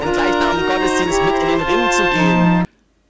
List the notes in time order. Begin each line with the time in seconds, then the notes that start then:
0.00 D4 F4 A#4 A#5
0.53 D#4 F#4
0.79 C5
1.05 E4 G4 C#5
1.32 C5
1.58 F4 A5
2.13 F3 D#4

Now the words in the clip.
Und gleich nach dem Gottesdienst mit in den Ring zu gehen.